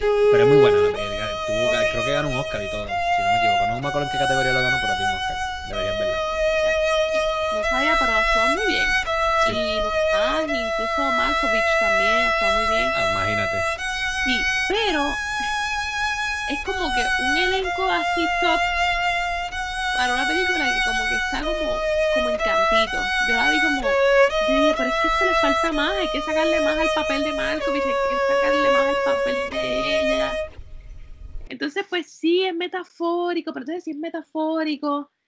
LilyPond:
\new Staff \with { instrumentName = "violin" } { \time 4/4 \tempo 4 = 63 gis'4 dis''2 f''4 | fis''2 dis''2 | e''4 fis''8 e''8 dis''4 e''4~ | e''2~ e''8 fis''4 gis''8~ |
gis''4. fis''4 f''4.~ | f''8 fis''2 dis''4 e''8 | fis''4 cis''8 dis''8 e''4 dis''4~ | dis''4 cis''2 dis''4 | }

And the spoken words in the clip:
Pero es muy buena. Tuvo, Creo que ganó un Oscar y todo, si no me equivoco. No me acuerdo en qué categoría lo ganó, pero tiene un Oscar. Deberías verla. Mira. No sabía, pero actuó muy bien. Y los demás, incluso Malkovich también actuó muy bien. Ah, imagínate. Sí, pero es como que un elenco así top para una película que como que está como, como encantito. Yo la vi como, yo dije, pero es que esto le falta más, hay que sacarle más al papel de Malkovich, hay que sacarle más al papel de ella. Entonces, pues sí, es metafórico, pero entonces sí es metafórico,